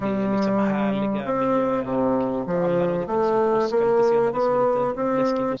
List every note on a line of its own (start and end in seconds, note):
0.00 1.23 G3
1.25 1.84 C4
1.84 2.45 C3
2.46 3.06 F3
3.06 3.68 A3
3.70 4.32 A#3
4.32 4.94 B3
4.95 5.57 C4